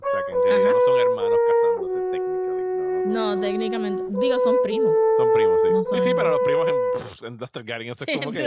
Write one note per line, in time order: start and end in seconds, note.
0.02 0.31 C#5
0.32 1.19 B4
1.19 1.77 A#4
1.77 4.12 F#4
4.14 4.69 B4
4.69 5.85 A4
5.85 7.03 B4